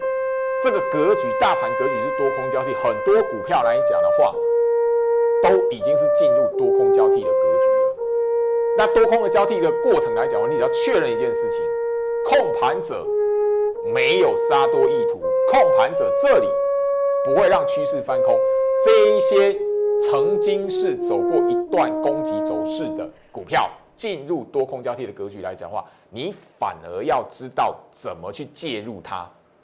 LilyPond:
\new Staff \with { instrumentName = "horn" } { \time 4/4 \tempo 4 = 83 c''1~ | c''4 d''4 ais'2 | d''4 g'4 c''4 ais'4~ | ais'1~ |
ais'2 gis'4 ais'4~ | ais'4 c''4 cis''2~ | cis''4 c''2 gis'4~ | gis'8 fis'8 f'4 dis'2 | }